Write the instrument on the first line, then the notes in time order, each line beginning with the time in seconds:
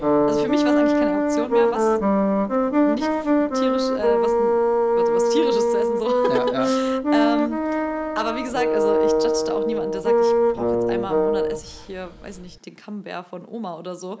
bassoon
0.00 D3
0.47 D4
1.50 A#3
1.73 A3
2.00 G3
2.48 C4
2.71 D4
3.00 D#4
3.24 D4
3.49 C4
4.01 A#3
6.02 B3
6.53 C4
7.03 D4
7.49 D#4
8.54 D#3
10.03 A#3
10.55 A#2
11.08 D#3